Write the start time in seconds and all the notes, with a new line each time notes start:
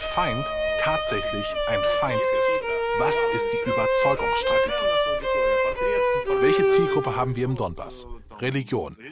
0.00 D#5
1.55 D5
2.09 C5
2.61 A#4
3.65 C5
4.17 A#4
4.42 C5
4.68 D5
5.22 C5
5.76 B4
6.24 G4